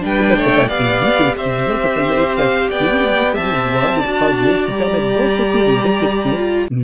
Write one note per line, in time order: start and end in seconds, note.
0.00 0.36 G3
0.00 0.67 D4
0.00 0.37 B4
0.00 0.68 G5
0.36 0.68 A3
0.36 0.68 C#5
0.68 1.35 B3
0.68 4.01 G4
0.68 1.34 D5
0.68 1.35 F5
1.35 2.69 C4
1.35 2.70 C5
1.35 2.36 E5
2.36 2.69 F5
2.70 3.37 B3
2.70 3.33 D5
2.70 3.35 G5
3.33 4.03 C4
3.33 3.99 E5
3.33 4.66 A5
3.99 4.70 F#4
3.99 6.65 D5
4.05 4.68 D4
4.66 6.68 G3
4.66 6.36 G4
4.66 6.66 A#5
6.36 6.68 F4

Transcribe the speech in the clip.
Peut-être pas assez vite et aussi bien que ça le mériterait, mais il existe des voies, des travaux qui permettent d'entretenir une réflexion, une